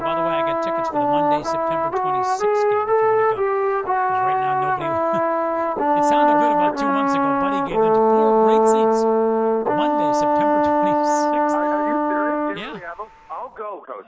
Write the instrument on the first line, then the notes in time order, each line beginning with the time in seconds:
trombone
0.00 E4
0.92 D4
1.43 E4
1.91 F#4
2.39 G#4
2.87 A4
3.36 G4
3.86 F#4
4.79 E4
5.78 D4
6.73 C#4
7.72 A3
9.67 D4